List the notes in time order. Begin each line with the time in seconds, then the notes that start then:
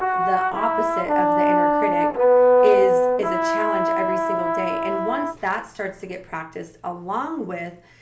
0.00 F#4
0.54 E4
1.07 D4
2.15 B3
3.22 E4